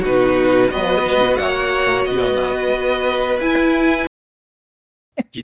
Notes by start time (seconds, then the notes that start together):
0.00 B2 D#4 F#4 B4
0.69 B3 F#4 B4 D#5
1.35 A#3 F#5
1.41 C#5
2.05 B3 B4 D#5
3.39 E4 G#5